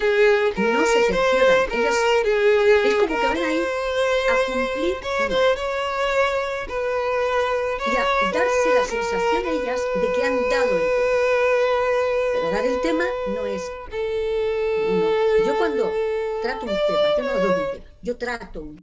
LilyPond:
\new Staff \with { instrumentName = "violin" } { \time 4/4 \tempo 4 = 108 gis'4 ais'4 c''4 ais'4 | gis'4. ais'8 c''2~ | c''4 cis''8 c''8 cis''2 | b'2 cis''4 b'4 |
ais'4 b'2.~ | b'1~ | b'4 a'2.~ | a'2 d''4 cis''4 | }